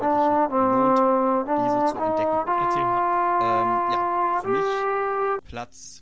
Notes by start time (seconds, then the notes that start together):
0.00 D4
0.49 C4
1.45 D4
1.99 D#4
2.46 F4
4.44 G4